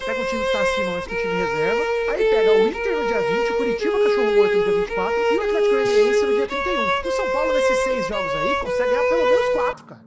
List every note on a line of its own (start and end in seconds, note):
0.00 1.07 C5
1.08 2.16 A#4
2.17 2.71 A4
2.73 3.79 A#4
3.79 4.87 G#4
4.88 5.40 A#4
5.40 6.48 G#4
6.49 7.03 C#5
7.03 8.11 C5
8.12 8.65 C#5
8.65 9.73 B4